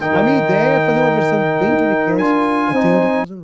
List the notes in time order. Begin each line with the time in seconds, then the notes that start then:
0.00 D#3 D#4 A#4 G5
1.68 D#4
2.17 D4 F4 G#5
2.71 C4 D#4 C5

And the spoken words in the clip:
Vamos lá. A minha ideia é fazer uma versão bem Johnny Cash de A Tale That Wasn't